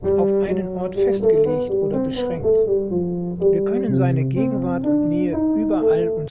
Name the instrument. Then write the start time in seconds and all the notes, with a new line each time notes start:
tuba
0.03 G3
0.48 F#3
0.95 G3
1.22 A3
1.45 B3
1.68 G3
1.92 C4
2.15 B3
2.42 A3
2.66 G3
2.90 F3
3.40 G3
3.88 C3
4.36 C4
4.83 D4
5.32 D#4
5.80 A3